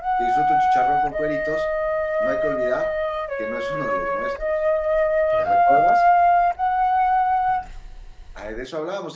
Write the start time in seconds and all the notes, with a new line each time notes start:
0.00 F#5
1.10 D#5
3.28 C#5
4.37 D#5
5.44 F5
6.56 F#5